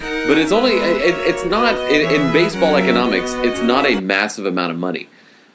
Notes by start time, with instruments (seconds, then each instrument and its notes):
0.00 viola D#4, cello D#4, violin A#4 F#5
0.28 viola C#4
0.46 cello G#3, viola B3, violin B4 E5
0.99 cello A#3, viola F#4, violin C#5
1.51 cello B3, violin B4 D#5
1.76 violin D#5
2.00 cello E3, viola G#4, violin C#5 E5
2.27 violin B4
2.51 cello F#3, viola C#4, violin A#4 F#5
2.77 violin E5
3.02 viola B3, cello B3, violin F#4 D#5
3.50 viola C#4
3.57 cello A#3
3.76 violin E5
3.93 violin F#5